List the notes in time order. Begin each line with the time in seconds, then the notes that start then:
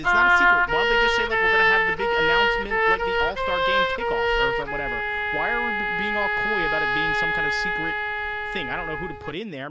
0.03 F4
0.67 A#4
1.30 A4
1.98 A#4
2.69 A4
2.98 A#4
3.35 C5
3.98 A#4
4.65 G#4